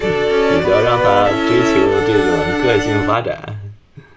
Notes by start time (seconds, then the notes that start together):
0.00 D4 F#4 A4 D5
0.30 C#4
0.62 B3 B4
1.24 C#4 E4 A4 E5
1.89 D4 F#5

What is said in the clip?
比较让他追求这种个性发展。